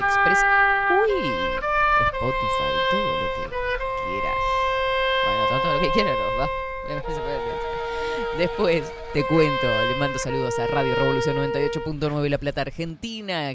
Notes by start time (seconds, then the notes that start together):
0.00 G4
1.08 C5
1.61 D5
2.12 C5
3.51 B4
3.79 C5
7.03 A#4
9.17 C5
10.28 A#4